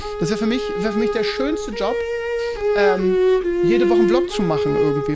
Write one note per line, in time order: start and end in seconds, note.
0.00 1.71 G#4
1.72 2.56 A#4
2.56 2.98 G#4
2.98 3.41 F#4
3.42 4.27 F4
4.30 5.14 G#4